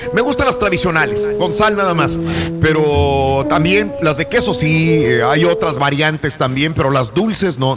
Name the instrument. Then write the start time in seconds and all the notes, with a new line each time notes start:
tuba
0.01 B3
0.97 G#3
1.91 E3
2.92 E2
3.41 D4
3.86 C#4
4.34 B3
4.84 A3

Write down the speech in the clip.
Me gustan las tradicionales, con sal nada más. Pero también las de queso sí, eh, hay otras variantes también, pero las dulces no,